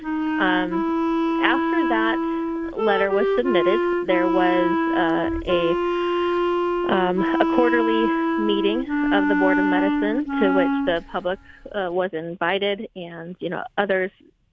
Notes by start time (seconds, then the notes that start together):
0.00 D#4
0.68 E4
2.74 A4
3.07 G4
3.42 F4
4.05 E4
5.45 F4
7.14 E4
8.85 D4
10.25 C#4